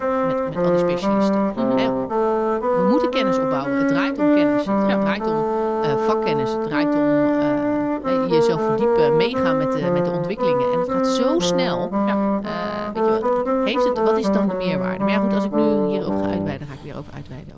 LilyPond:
\new Staff \with { instrumentName = "bassoon" } { \time 4/4 \tempo 4 = 116 c'4 f4 g4 c4 | a4 b4 c'4 cis'4 | d'4 g4 a2~ | a4 d'2~ d'8 c'8 |
ais8 a8 ais4 c'4 f4 | b4 c'4 f4 g4 | gis4 a8 b8 c'8 b8 a8 g8 | fis4 g4 d4 g,4 | }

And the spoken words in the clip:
met, met al die specialisten? Mhm. Hè, we moeten kennis opbouwen. Het draait om kennis. Het Ja. draait om eh, vakkennis. Het draait om eh, jezelf verdiepen, meegaan met de, met de ontwikkelingen. En het gaat zo snel. Ja. Weet je, heeft het, wat is dan de meerwaarde? Maar ja, goed, als ik nu hierover ga uitweiden, ga ik weer over uitweiden.